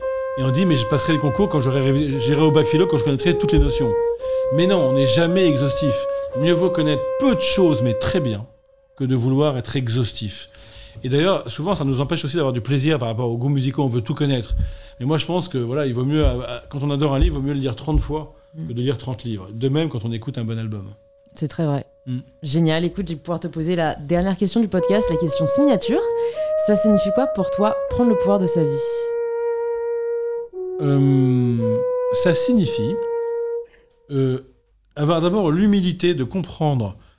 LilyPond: \new Staff \with { instrumentName = "horn" } { \time 4/4 \tempo 4 = 57 c''2 ais'4 gis'8 ais'8 | c''4 cis''4 c''2 | cis''1~ | cis''1~ |
cis''1~ | cis''2.~ cis''8 b'8 | cis''8 ais'8 dis''4 cis''8 b'8 ais'4~ | ais'4 fis'4 b'4 ais'4 | }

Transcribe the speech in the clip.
Et on dit, mais je passerai les concours quand j'irai au bac philo, quand je connaîtrai toutes les notions. Mais non, on n'est jamais exhaustif. Mieux vaut connaître peu de choses, mais très bien, que de vouloir être exhaustif. Et d'ailleurs, souvent, ça nous empêche aussi d'avoir du plaisir par rapport aux goûts musicaux. On veut tout connaître. Mais moi, je pense que voilà, il vaut mieux, quand on adore un livre, il vaut mieux le lire 30 fois que de lire 30 livres. De même, quand on écoute un bon album. C'est très vrai. Mm. Génial. Écoute, je vais pouvoir te poser la dernière question du podcast, la question signature. Ça signifie quoi pour toi prendre le pouvoir de sa vie? Euh, Ça signifie euh, avoir d'abord l'humilité de comprendre